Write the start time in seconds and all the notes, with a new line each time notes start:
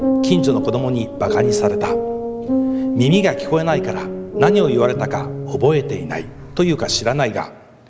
0.00 C4
0.59 C#4
1.25 G#3
1.86 A#3
2.47 C4
3.08 C#4
3.70 F#3
4.33 G#3
4.94 C#3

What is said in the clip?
近所の子供にバカにされた。耳が聞こえないから何を言われたか覚えていない。というか知らないが